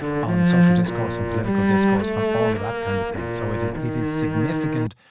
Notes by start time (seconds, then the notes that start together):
0.00 D3
0.26 F3
0.87 A#2
1.44 G3
2.00 A3
2.56 A#3
3.16 A#2
3.75 D#3